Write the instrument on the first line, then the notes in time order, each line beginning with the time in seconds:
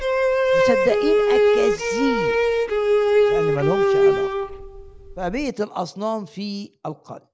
violin
0.00 C5
0.88 G#4
1.78 A#4
2.69 G#4
3.59 G4